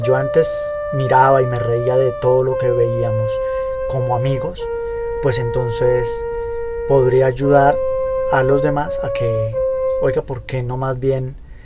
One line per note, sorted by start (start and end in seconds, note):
0.00 2.47 D5
2.48 4.58 C5
4.58 7.40 A#4
7.41 8.82 C5
8.83 9.52 C#5
9.52 10.23 C5